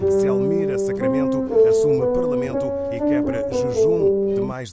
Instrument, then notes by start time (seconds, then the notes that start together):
tuba
0.00 G3
0.99 C4
1.50 A3
1.99 B3
2.51 C#4
2.99 D4
3.25 C#4
3.51 B3
3.74 A3
3.98 G3